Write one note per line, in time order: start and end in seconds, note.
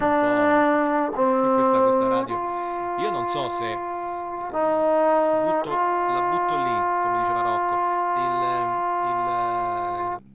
0.00 1.12 D4
1.15 2.28 C4
2.28 4.52 F4
4.52 5.66 D#4
5.66 10.19 F4